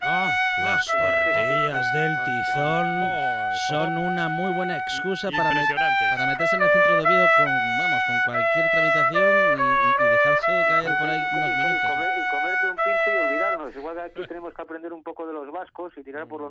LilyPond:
\new Staff \with { instrumentName = "trumpet" } { \time 4/4 \tempo 4 = 141 fis''2 e''2 | fis''1~ | fis''1~ | fis''8 a''4 g''4 fis''8 e''8 d''8~ |
d''8 e''4 fis''2 e''8~ | e''4. d''4 cis''4 d''8~ | d''8 e''4 fis''2~ fis''8~ | fis''2 e''2 | }